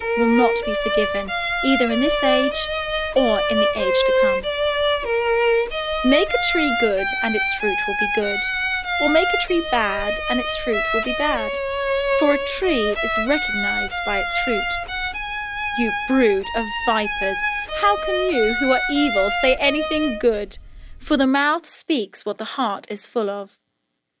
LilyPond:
\new Staff \with { instrumentName = "violin" } { \time 4/4 \tempo 4 = 95 ais'4 d''4 f''4 d''4 | dis''4 d''4 c''4 d''4 | ais'4 dis''4 f''4 g''4 | gis''4 fis''4 f''4 dis''4~ |
dis''4 e''8 dis''8 cis''2 | dis''8 e''8 fis''4 f''4. fis''8 | gis''2 ais''4 gis''4 | dis''4 fis''4 f''4 dis''4 | }